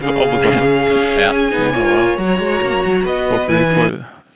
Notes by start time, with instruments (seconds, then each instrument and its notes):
0.00 cello C#3, viola C#4, violin G#4 F5
0.88 cello C#4
1.31 violin G#5
1.50 cello B3, viola D#4
1.71 cello A#3, viola F4, violin C#5
2.17 cello F#3, viola F#4, violin A#5
2.38 cello G#3
2.62 cello A#3
2.84 cello F#3
3.02 cello B3, violin B4 D#5
3.47 cello E3, viola E4, violin G#5
3.71 viola D#4